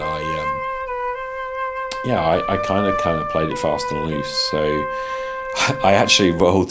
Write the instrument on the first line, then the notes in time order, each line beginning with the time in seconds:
flute
0.00 C5
0.86 B4
1.14 C5
2.33 D5
3.49 B4
4.10 C5